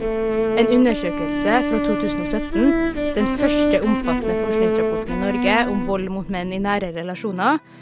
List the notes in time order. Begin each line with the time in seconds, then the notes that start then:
0.00 A3
0.87 D4
2.52 E4
2.95 D4
3.17 C4
3.37 D4
3.83 C4
4.04 B3
4.21 A3
5.07 B3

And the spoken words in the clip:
En undersøkelse fra 2017, den første omfattende forskningsrapporten i Norge om vold mot menn i nære relasjoner,